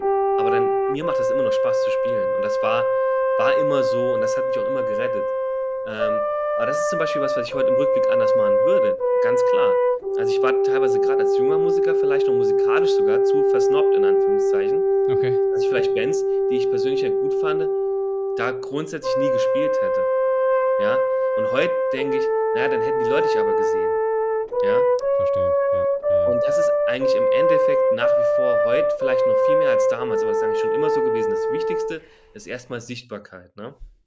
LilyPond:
\new Staff \with { instrumentName = "horn" } { \time 4/4 \tempo 4 = 60 g'4 c''2.~ | c''2 d''4. c''8~ | c''4 b'4 g'2~ | g'1~ |
g'2. c''4~ | c''2 a'2~ | a'8 b'8 cis''4 d''4 c''4 | d''4 c''4 a'2 | }